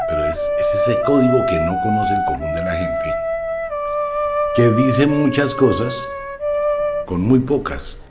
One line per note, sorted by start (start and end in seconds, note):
0.00 0.34 E5
0.35 1.02 D5
1.02 1.69 E5
1.69 2.36 F#5
2.38 3.69 E5
3.69 5.04 D5
5.06 6.39 C#5
6.39 7.06 D5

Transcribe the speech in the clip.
Pero es, es ese código que no conoce el común de la gente, que dice muchas cosas con muy pocas.